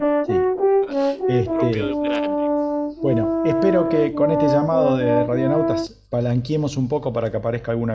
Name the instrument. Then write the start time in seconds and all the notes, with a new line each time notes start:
horn
0.00 D4
0.28 F#4
0.59 G4
0.88 C#4
1.19 F#4
1.46 E4
1.80 D4
2.97 E4
4.12 D4
4.69 C4
4.98 D4
5.28 E4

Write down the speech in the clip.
sí. Este, bueno, espero que con este llamado de radionautas palanquemos un poco para que aparezca alguna